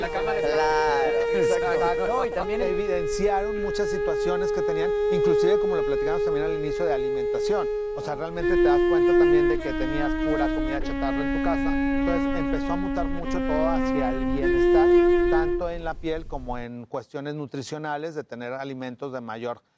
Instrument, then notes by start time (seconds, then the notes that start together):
viola
0.00 A#4
2.41 G#4
8.41 F4
9.58 D#4
10.82 C#4
13.22 C4
14.42 F4